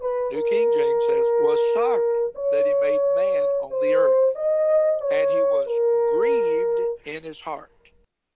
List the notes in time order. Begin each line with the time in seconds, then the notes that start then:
0.00 B4
0.33 A#4
2.34 C#5
3.69 C5
4.35 D#5
5.01 C#5
5.66 A#4